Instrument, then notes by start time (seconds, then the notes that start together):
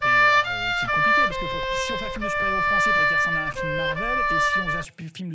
oboe
0.01 D5
0.44 F5
0.87 D5
1.30 C5
2.21 D5
3.55 C5
3.95 D5